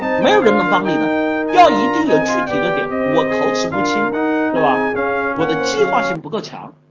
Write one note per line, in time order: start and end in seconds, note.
0.00 0.41 C4
0.00 0.42 D#4
0.00 0.63 C5
0.00 0.21 A5
0.21 0.41 G5
0.41 0.82 D4
0.41 0.84 F4
0.41 0.82 F5
0.64 2.07 A#4
0.82 1.65 D#4
0.82 1.64 D#4
0.82 1.46 G5
1.47 1.66 G#5
1.64 2.07 D4
1.64 2.05 F4
1.64 2.07 A#5
2.05 2.48 C4
2.05 2.26 D#4
2.05 2.46 D#5
2.05 2.46 G#5
2.27 2.48 F4
2.46 2.89 B3
2.46 3.29 G4
2.46 2.87 D5
2.46 2.87 G5
2.89 3.71 C4
2.89 3.72 C5
2.89 3.71 D#5
3.29 3.70 G#4
3.71 4.12 D4
3.71 4.12 F4
3.71 4.52 A#4
3.71 4.12 F5
4.12 4.51 D#4
4.12 4.94 D#4
4.12 4.53 F#5
4.51 4.92 C4
4.51 5.34 G#4
4.51 4.95 G#5
4.94 6.15 C#4
4.94 5.35 C#4
4.94 5.36 F5
5.34 5.77 A#3
5.34 5.55 A#4
5.34 5.77 F#5
5.57 5.76 C5
5.76 6.15 F#3
5.76 6.15 C#5
5.76 6.15 F5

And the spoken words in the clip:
没有人能帮你的。要一定有具体的点，我口齿不清，对吧？我的计划性不够强，